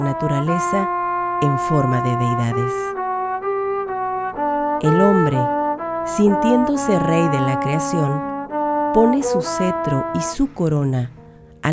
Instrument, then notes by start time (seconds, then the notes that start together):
trombone
0.00 E4
0.46 F4
2.51 G4
2.95 F#4
3.42 G4
3.87 F#4
4.36 D4
4.84 A4
5.32 D4
5.78 E4
6.28 D4
6.72 C#4
8.49 D4
9.22 B3
9.43 E4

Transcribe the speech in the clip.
naturaleza en forma de deidades. El hombre, sintiéndose rey de la creación, pone su cetro y su corona a